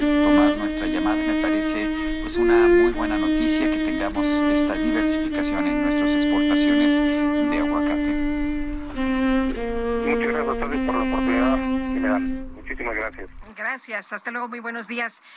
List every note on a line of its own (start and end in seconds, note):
0.00 0.56 D4
0.56 2.32 D#4
2.34 2.93 F4
2.94 4.11 D#4
4.15 4.72 D4
4.72 5.30 D#4
5.30 8.95 D4
8.95 9.53 C4
9.56 10.71 A#3
10.71 12.47 C4